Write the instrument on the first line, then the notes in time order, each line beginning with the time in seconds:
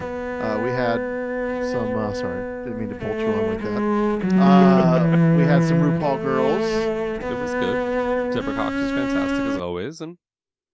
cello
0.00 B3
2.99 A3
3.61 G#3
4.23 F#3
4.81 E3
6.00 A3
7.21 B3
8.41 C#4